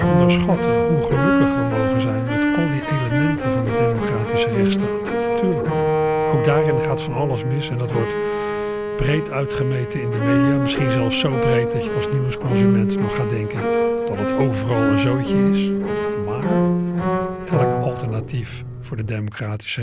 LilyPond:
\new Staff \with { instrumentName = "double bass" } { \time 4/4 \tempo 4 = 106 f4 ais4 cis'4 c'4 | d'4 dis'8 d'8 c'8 ais8 gis8 ais8 | g8 gis8 ais4 dis2~ | dis2 gis2~ |
gis2 cis'4 c'4 | ais4 gis4 g4 gis4 | ais4 c'4 cis'4 g4 | gis4 f4 fis4 b,4 | }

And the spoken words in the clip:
onderschatten hoe gelukkig we mogen zijn met al die elementen van de democratische rechtsstaat. Tuurlijk. Ook daarin gaat van alles mis en dat wordt breed uitgemeten in de media. Misschien zelfs zo breed dat je als nieuwsconsument nog gaat denken dat het overal een zootje is. Maar elk alternatief voor de democratische